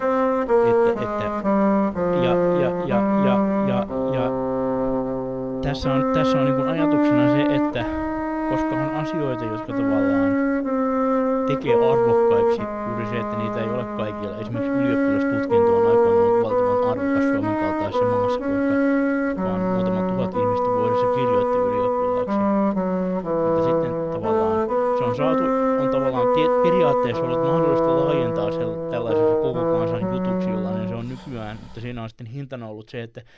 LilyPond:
\new Staff \with { instrumentName = "bassoon" } { \time 4/4 \tempo 4 = 62 c'8 ais8 gis8 g8 f4 g4 | c2 c'4 d'4 | dis'2 cis'4 c'4 | ais4 gis2 cis'4 |
ais4 b8 cis'8 dis'8 b8 cis'4 | fis4 b2 g8 fis8 | e4 a8 b8 c'4 b4 | e2 dis8 e8 fis4 | }